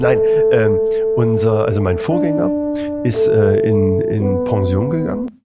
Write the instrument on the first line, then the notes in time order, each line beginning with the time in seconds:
tuba
0.00 A3
2.09 D4
3.12 A3
4.21 B3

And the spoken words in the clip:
Nein, ähm, unser, also mein Vorgänger, ist äh, in, in Pension gegangen.